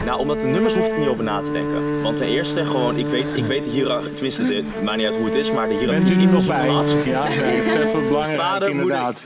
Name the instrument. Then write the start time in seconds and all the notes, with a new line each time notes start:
cello
0.00 A3
1.17 D3
4.72 A3
5.88 F#3
6.47 D3
7.05 A3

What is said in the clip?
Nou, omdat de nummers hoef ik niet over na te denken. Want ten eerste, gewoon, ik weet, ik weet de hiërarchie, tenminste, de, maakt niet uit hoe het is, maar de hiërarchie Bent u er ik nog bij? had. Ja, nee, dat is even belangrijk Vader, inderdaad.